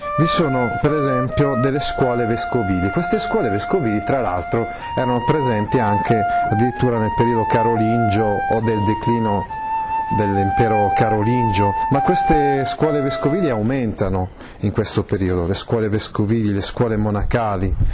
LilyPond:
\new Staff \with { instrumentName = "flute" } { \time 4/4 \tempo 4 = 141 d''4 f''4 d''4 dis''4 | f''1~ | f''2.~ f''16 ais''8.~ | ais''4~ ais''16 a''4 f''4 g''8 gis''16~ |
gis''16 ais''4 a''4 f''4 g''8.~ | g''16 ais''2 a''4.~ a''16~ | a''16 g''2 a''4.~ a''16 | g''4. f''8 e''2 | }